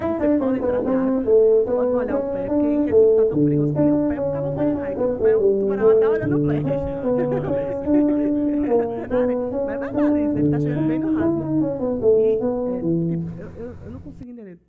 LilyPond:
\new Staff \with { instrumentName = "tuba" } { \time 4/4 \tempo 4 = 145 e'8 d'8 c'8 b8 c'4 a4 | b4 cis'4 d'4 a4 | d4 d'4 cis'4 d'8 cis'8 | b8 a8 g4 a4 d4 |
cis'4 b4 cis'4 d'4~ | d'4 ais4 b4 cis'4 | d'4 d4 dis'4 e'8 dis'8 | cis'8 b8 a4 b4 e4 | }